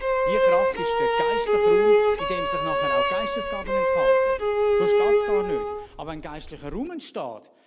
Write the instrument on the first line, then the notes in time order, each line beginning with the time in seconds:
violin
0.00 C5
0.75 A#4
1.46 G#4
2.18 C#5
3.67 C5
4.38 G#4